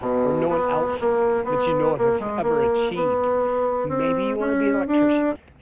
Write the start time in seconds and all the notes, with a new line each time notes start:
0.01 B2
0.49 B3
1.00 A#3
1.44 B3
1.98 A#3
2.19 G#3
2.42 A#3
2.95 B3
3.88 C4
4.39 C#4
4.87 D4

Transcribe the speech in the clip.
or no one else that you know of has ever achieved? Maybe you want to be an electrician.